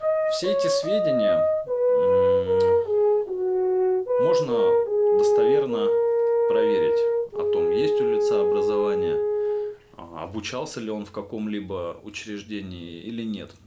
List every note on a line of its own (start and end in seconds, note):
0.00 0.41 D#5
0.42 0.83 C#5
0.83 1.64 D#5
1.66 2.45 B4
2.45 2.85 A#4
2.85 3.25 G#4
3.27 4.06 F#4
4.06 4.46 B4
4.48 4.86 A#4
4.86 5.67 G#4
5.68 7.30 A#4
7.32 9.76 G#4